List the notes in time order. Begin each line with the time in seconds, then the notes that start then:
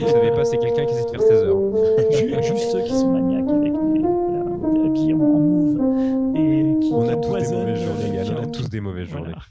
0.00 A#3
1.17 A3
1.44 G3
1.71 A3
2.31 A#3
2.89 C4
3.46 D4
3.73 D#4
4.02 F4
4.62 D#4
5.19 D4
5.78 C4
6.33 D#4
6.90 A#3